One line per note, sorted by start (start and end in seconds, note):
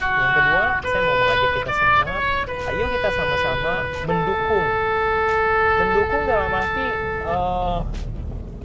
0.00 0.82 F#4
0.83 1.65 B4
1.67 2.05 D5
2.05 2.47 C#5
2.47 4.08 B4
4.08 7.36 A4